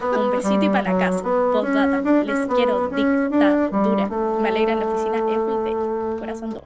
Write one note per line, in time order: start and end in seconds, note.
0.00 0.41 B3
0.42 0.83 G3
0.85 1.22 F#3
1.22 1.61 B3
1.61 2.02 C#4
2.04 2.24 D4
2.26 2.47 C#4
2.48 2.89 B3
2.90 3.30 C#4
3.30 3.71 D4
3.71 4.09 G3
4.09 6.55 A3